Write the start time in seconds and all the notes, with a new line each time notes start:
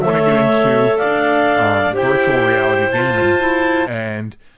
0.00 A3 A4 C#5 E5
0.97 D5 F5
1.03 D4
1.92 E4 G4 C5 G5
2.91 F4 A5
3.39 E4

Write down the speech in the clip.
want to get into um, virtual reality gaming. And